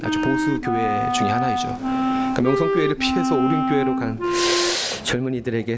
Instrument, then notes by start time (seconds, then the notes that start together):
clarinet
0.00 D#4
0.60 B3
1.79 C4
2.41 G4
2.96 C4
4.17 F4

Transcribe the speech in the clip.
아주 보수 교회 중에 하나이죠. 그러니까 명성교회를 피해서 오륜교회로 간 젊은이들에게